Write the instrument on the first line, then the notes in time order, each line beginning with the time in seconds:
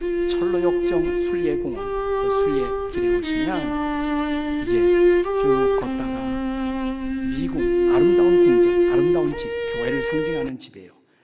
viola
0.01 F4
1.75 G4
2.93 F4
3.22 D#4
3.53 D4
4.66 F4
5.23 G4
5.83 C4
7.57 F4
9.32 A#4